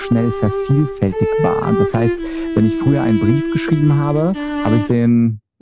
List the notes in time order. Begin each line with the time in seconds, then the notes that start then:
0.00 G4
1.12 A4
1.63 G4
1.94 F4
2.18 E4
4.34 D4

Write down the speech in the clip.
schnell vervielfältigbar. Das heißt, wenn ich früher einen Brief geschrieben habe, habe ich den